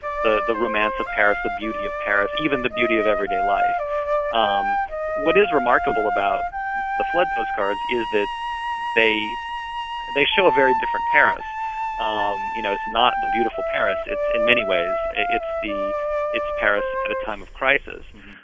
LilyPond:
\new Staff \with { instrumentName = "flute" } { \time 4/4 \tempo 4 = 111 d''4 c''4 f''4 d''4~ | d''4 dis''4 f''4 d''4 | g''4 dis''4 f''2 | g''2 ais''2~ |
ais''2. a''4 | ais''4 a''2. | g''4 e''4 d''4 e''4 | f''8 e''8 d''2 c''4 | }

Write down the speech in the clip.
the the romance of Paris, the beauty of Paris, even the beauty of everyday life. Um, what is remarkable about the flood postcards is that they they show a very different Paris. Um, you know, it's not the beautiful Paris. It's in many ways it's the it's Paris at a time of crisis. Mm-hmm.